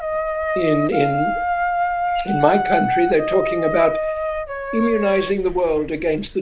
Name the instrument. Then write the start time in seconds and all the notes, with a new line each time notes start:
flute
0.00 D#5
0.91 F5
2.24 F#5
3.15 D#5
4.46 C#5